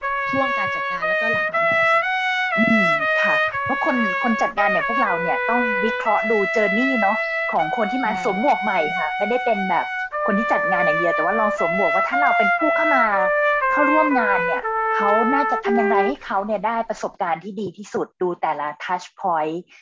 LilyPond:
\new Staff \with { instrumentName = "trumpet" } { \time 4/4 \tempo 4 = 119 cis''2 dis''4 e''4 | fis''4 e''4 dis''4 cis''4~ | cis''4 dis''8 cis''8 b'2 | e''2. fis''4~ |
fis''1 | d''2. e''4 | f''4 e''4 d''4 c''4 | b'4 a'2 g'4 | }